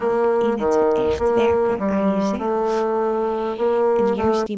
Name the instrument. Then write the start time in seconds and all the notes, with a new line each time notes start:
bassoon
0.00 A#3
0.58 D#3
1.18 A#3
1.78 G3
2.38 A3
3.57 A#3
4.16 A3